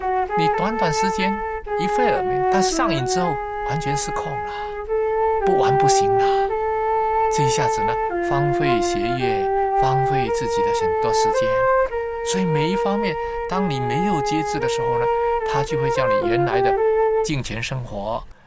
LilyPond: \new Staff \with { instrumentName = "flute" } { \time 4/4 \tempo 4 = 111 fis'8 gis'8 a'2 gis'4 | fis'4 e'8 fis'8 gis'2~ | gis'4 a'4 g'2 | a'2. f'4~ |
f'4 g'2 ais'4 | a'4 c''4 ais'2~ | ais'4 gis'2 ais'4~ | ais'8 a'8 ais'8 c''8 f'8 g'8 a'4 | }